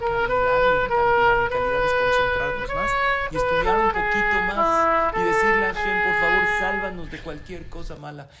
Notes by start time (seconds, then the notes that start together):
0.00 A#4
0.28 B4
0.89 A#4
1.50 B4
2.68 C#5
3.34 B4
3.64 A4
3.93 G#4
4.55 E4
5.12 A4
5.75 G#4